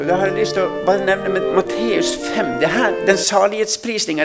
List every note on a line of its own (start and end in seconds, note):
0.00 0.54 D3
0.00 0.56 F4
0.00 1.09 A4
0.00 1.10 D5
0.54 1.08 F#3
0.54 0.83 D4
0.83 1.10 C4
1.09 1.36 G3
1.09 1.36 A#3
1.09 1.63 G4
1.09 1.64 D#5
1.36 1.63 A3
1.36 1.63 C4
1.63 1.90 A#3
1.63 1.91 D4
1.63 2.17 F4
1.63 2.19 D5
1.90 2.16 C4
1.90 2.18 D#4
2.16 2.43 D4
2.16 3.00 F4
2.16 2.71 A#4
2.16 2.72 F5
2.46 2.73 D#4
2.71 2.97 F4
2.71 3.24 A4
2.71 3.24 C5
2.97 3.24 F3
2.97 3.24 D#4